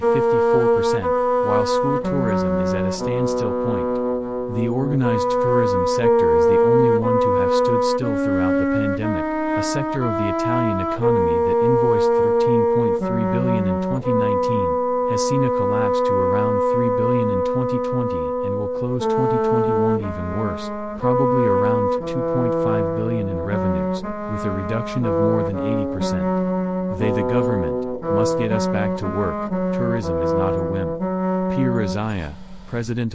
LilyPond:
\new Staff \with { instrumentName = "bassoon" } { \time 4/4 \tempo 4 = 60 ais4 b4 fis4 b,4~ | b,4 b4 ais4 b4 | cis'4 dis'4 e'4 ais4~ | ais4 fis4 b2~ |
b2. a4 | gis4 b4 e4. fis8 | gis4 e8 cis8 fis4 b,4 | e8 fis8 gis8 fis8 e4 fis4 | }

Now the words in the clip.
54%, while school tourism is at a standstill point. The organized tourism sector is the only one to have stood still throughout the pandemic, a sector of the Italian economy that invoiced 13.3 billion in 2019, has seen a collapse to around 3 billion in 2020 and will close 2021 even worse, probably around 2.5 billion in revenues, with a reduction of more than 80%. They the government, must get us back to work, tourism is not a whim. Pier Ezhaya, president